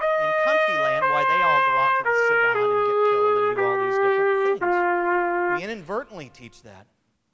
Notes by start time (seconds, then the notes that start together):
0.00 D#5
1.01 C5
2.04 A#4
2.54 G#4
3.56 G4
4.61 F4